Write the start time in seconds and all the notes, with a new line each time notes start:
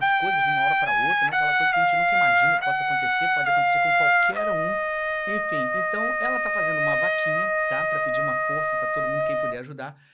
0.00 G5
0.86 G#5
1.32 F#5
1.73 F5
2.61 F#5
3.45 F5
4.34 D#5